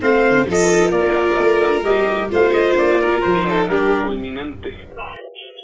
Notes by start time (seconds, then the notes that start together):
0.00 A3 C4 C5 F5
0.46 F3 F4 A4 D#5
0.91 A#3 A#4 D5
1.38 A3
1.82 G3 G4 D#5
2.29 A3 F4 C5 F5
2.52 D#5
2.76 A#3 D5
3.00 A#4
3.21 F3 C5
3.46 D#4 A4
3.68 G3 D4 G4 A#4